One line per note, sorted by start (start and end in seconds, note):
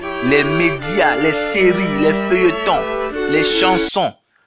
0.00 0.77 E4
0.00 0.79 G4
0.00 0.78 C#5
0.00 0.80 G5
0.77 1.55 D4
0.77 1.58 A4
0.77 2.33 D5
0.77 1.57 F5
1.56 2.32 G3
1.56 2.34 A#4
1.56 3.13 E5
2.32 3.10 A3
2.32 2.73 A4
2.32 2.72 C#5
2.73 3.13 G4
2.73 3.12 B4
3.10 3.49 D4
3.10 3.52 F#4
3.10 3.89 A4
3.10 3.89 F#5
3.52 3.89 C#4
3.52 3.89 E4